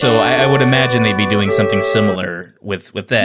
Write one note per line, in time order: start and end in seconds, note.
0.00 0.37 D4
0.00 1.45 F#4
0.00 0.72 A4
0.00 1.44 D5
0.39 0.72 C#4
0.72 1.44 B3
0.72 1.44 B4
1.44 2.16 A3
1.44 2.16 G4
1.44 2.16 C#5
1.44 2.16 E5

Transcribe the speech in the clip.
So. I, I would imagine they'd be doing something similar with with that.